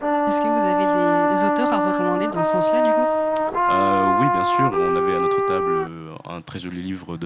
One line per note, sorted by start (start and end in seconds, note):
0.01 2.34 D4
2.34 3.52 D#4
3.54 4.72 F4
4.72 5.87 G4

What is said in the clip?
Est-ce que vous avez des auteurs à recommander dans ce sens-là, du coup? Euh, oui, bien sûr, on avait à notre table euh, un très joli livre de